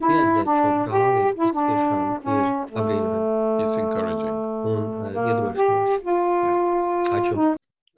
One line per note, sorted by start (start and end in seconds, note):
0.01 0.44 E4
0.44 0.88 D4
0.89 1.33 G4
1.35 1.53 E4
1.53 2.19 D4
2.22 2.66 C#4
2.68 5.12 A3
5.12 5.55 A#3
5.55 5.99 G4
6.01 7.33 F4
7.33 7.55 D#4